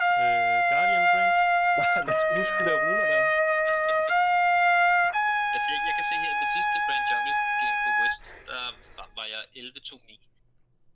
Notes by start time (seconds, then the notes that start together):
0.00 F5
2.07 D#5
4.09 F5
5.12 G#5